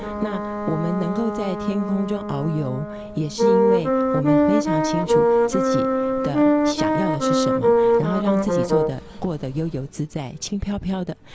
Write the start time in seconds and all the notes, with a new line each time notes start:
0.00 G#3
3.37 A#3
3.83 C4
4.23 D4
4.64 D#4
5.07 A#3
5.50 C4
6.32 D4
6.77 D#4
7.19 C4
7.61 A#3
8.01 G#3
8.24 G3
8.46 F3
8.68 D#3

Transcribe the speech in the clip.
那我们能够在天空中遨游，也是因为我们非常清楚自己的想要的是什么，然后让自己做的过得悠游自在、轻飘飘的，